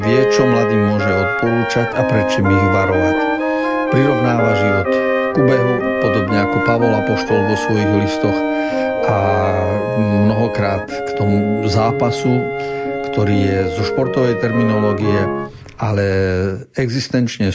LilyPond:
<<
  \new Staff \with { instrumentName = "trumpet" } { \time 4/4 \tempo 4 = 124 dis''2 f''4 g''4 | gis''4 f''4 g''4 gis''4 | g''4 f''4 dis''4 d''4 | dis''4 f''4 g''4 gis''4 |
g''2.~ g''8 gis''8~ | gis''2~ gis''8 f''4.~ | f''1~ | f''4 dis''2 cis''4 | }
  \new Staff \with { instrumentName = "horn" } { \time 4/4 c''2 cis''2 | c''4 ais'2 c''4~ | c''4 d''4 c''4 b'4 | c''4 ais'2.~ |
ais'2 c''2~ | c''2~ c''8 gis'4.~ | gis'1 | ais'2 gis'8 fis'8 f'4 | }
  \new Staff \with { instrumentName = "trombone" } { \time 4/4 gis'2. ais'4 | dis'4 f'4 dis'8 d'8 dis'8 f'8 | g'4 gis'4 g'2~ | g'4 f'4 dis'4 d'4 |
dis'1~ | dis'2~ dis'8 cis'4.~ | cis'1~ | cis'2 c'4 gis4 | }
  \new Staff \with { instrumentName = "tuba" } { \time 4/4 gis2 cis'4 ais4 | c'4 d'4 dis'2~ | dis'4 b4 c'4 g4 | c'4 d'4 c'4 ais4 |
dis'4 d'4 c'8 ais8 gis4~ | gis2~ gis8 cis'4.~ | cis'8 cis2 cis'4 c'8 | ais8 gis8 fis4 gis4 cis4 | }
>>